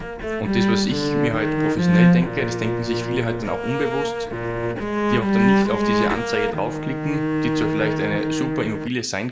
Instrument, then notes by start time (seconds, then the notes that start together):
cello
0.00 A#3
0.22 A3
0.45 G3
0.90 D3
1.33 D#3
1.77 F3
2.25 A#2
3.45 A#3
4.31 A#2
4.79 G#3
5.21 G3
5.65 G#3
6.12 A#3
6.53 D#3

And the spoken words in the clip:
Und das, was ich mir halt professionell denke, das denken sich viele halt dann auch unbewusst, die auch dann nicht auf diese Anzeige draufklicken, die zwar vielleicht eine super Immobilie sein